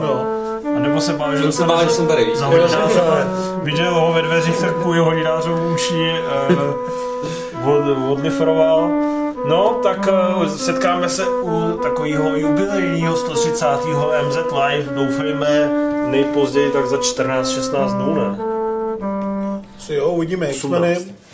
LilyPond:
\new Staff \with { instrumentName = "bassoon" } { \time 4/4 \tempo 4 = 98 a4 d'4 cis'8 b8 ais4 | b4 fis4 b2~ | b1~ | b16 e'4 cis'4 d'4 b8.~ |
b16 g4 c'4 b8 a8 b8 cis'16~ | cis'16 d'8 cis'8 b8 ais8 b4.~ b16~ | b16 cis'4 d'4.~ d'16 b4 | c'4 g4 a4 g4 | }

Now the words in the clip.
No. A nebo se bál, že Jsem se dostane bál, že jsem tady. Za viděl ho ve dveřích, tak půj hodinářovou uši uh, od, odliferoval. No, tak uh, setkáme se u takového jubilejního 130. MZ Live, doufejme nejpozději tak za 14-16 dnů, ne? Si jo, uvidíme X-meny.